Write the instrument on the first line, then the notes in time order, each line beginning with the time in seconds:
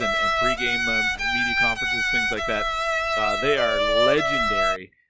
violin
0.00 E5
0.57 F#5
1.18 G5
1.75 F#5
2.37 E5
3.56 D5
4.17 E5